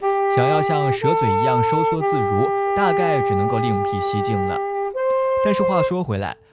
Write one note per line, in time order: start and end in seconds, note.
0.00 0.98 G4
1.01 1.97 A4
1.97 4.92 G4
4.93 5.91 C5